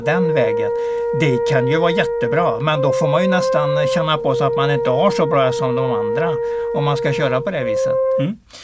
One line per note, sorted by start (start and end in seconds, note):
0.00 2.72 A#4
2.72 4.10 C5
4.12 7.57 A#4
7.57 8.26 C5